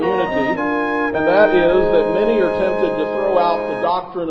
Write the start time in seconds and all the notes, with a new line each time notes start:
0.00 A#3 F#4 C#5 A#5
0.25 C4 D#4 D#5
0.54 D4 F4 A#4 G#5
1.12 D#4 G5
1.67 G#3 C5 G#5